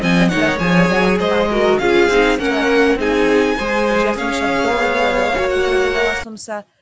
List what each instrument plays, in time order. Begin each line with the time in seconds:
0.00 cello F3, viola C4, violin D#5 G#5
0.28 cello D#3, viola D#4, violin C#5 F#5
0.58 cello F3, viola G#4, violin G#5
0.89 cello F#3
1.19 cello G#3, violin C5 D#5
1.50 viola F#4, violin A#4
1.78 cello C#4, viola F4, violin G#4 F5
2.09 cello C4, viola D#4
2.38 cello A#3, viola C#4, violin A#4 F#5
2.95 cello C4, viola D#4, violin G#4 G#5
3.56 cello G#3, viola G#4, violin C5
4.15 cello C#4, violin C#5 F5
4.72 cello B3
5.35 cello A#3, viola F#4
5.49 violin F#5
5.95 viola A#4